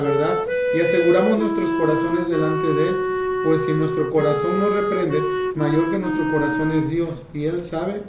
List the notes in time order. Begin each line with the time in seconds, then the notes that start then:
0.00 A4
0.46 B4
1.37 E4
2.29 F#4
4.14 G#4
5.06 F#4
5.54 E4
5.99 D#4